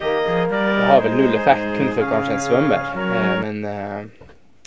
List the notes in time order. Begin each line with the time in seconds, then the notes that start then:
0.00 D#3 A#3 G4 D#5
0.25 F3 G#4
0.49 G3 A#4 D5
0.74 D#4
0.97 G#3 G#4 C5
1.48 G#2
1.98 C#3 C#4 F5
2.93 F#3 A#4 C#5